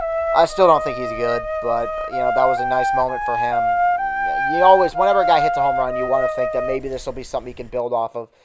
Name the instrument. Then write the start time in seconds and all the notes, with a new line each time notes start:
flute
0.00 E5
0.48 D#5
2.11 F5
2.56 G5
3.07 G#5
3.51 F5
3.97 G5
4.93 F5
5.86 D#5